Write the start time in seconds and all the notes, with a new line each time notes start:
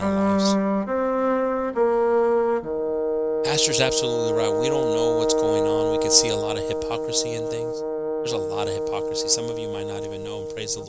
0.00 G3
0.86 C4
1.74 A#3
2.62 D#3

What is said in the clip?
our lives. Pastor's absolutely right. We don't know what's going on. We could see a lot of hypocrisy in things. There's a lot of hypocrisy. Some of you might not even know, and praise the